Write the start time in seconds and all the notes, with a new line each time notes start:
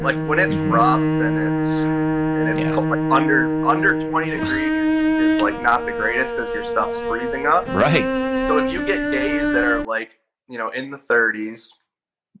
0.00 D#3
4.37 D#4
5.48 A#3
7.66 C4
8.76 D4